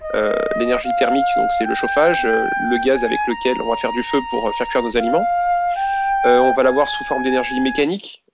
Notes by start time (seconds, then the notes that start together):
0.00 D#5
0.83 F5
1.63 G5
2.92 G#5
3.28 A#5
4.97 F5
5.75 G5
6.59 G#5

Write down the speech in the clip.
Euh, l'énergie thermique, donc c'est le chauffage, le gaz avec lequel on va faire du feu pour faire cuire nos aliments. On va la voir sous forme d'énergie mécanique.